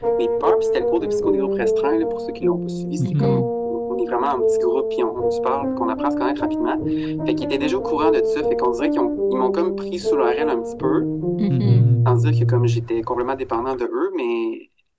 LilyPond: \new Staff \with { instrumentName = "tuba" } { \time 4/4 \tempo 4 = 150 ais4 a4 ais8 gis8 g4 | a4 ais4 f2 | ais2. a4~ | a4 ais4 c'4 d'4 |
dis'4 dis4 dis'8 d'8 c'8 ais8 | a4 ais4 d'4 g4~ | g4 a4 ais4 dis4 | f4 ais,2. | }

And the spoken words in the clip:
des peurs, puis c'était le cours de psycho des groupes restreints, là, pour ceux qui l'ont pas suivi. C'est Mhm. comme, on est vraiment un petit groupe, puis on, on se parle, puis qu'on apprend à se connaître rapidement. Fait qu'ils étaient déjà au courant de ça. Fait qu'on dirait qu'ils ont, ils m'ont comme pris sous leur aile un petit peu, Mhm. Mhm. sans dire que comme j'étais complètement dépendant de eux, mais